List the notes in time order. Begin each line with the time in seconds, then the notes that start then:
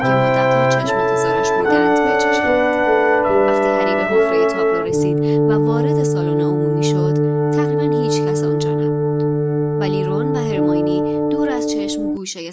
0.00 C3 E4 C5 G5
0.82 C#4 A4 A5
1.64 D4 F#5
2.03 C#4
2.43 B3 B4
2.85 A3
3.23 G3 E5
4.07 A3 C#4 A4
4.86 D3 D4 F#5
10.54 D4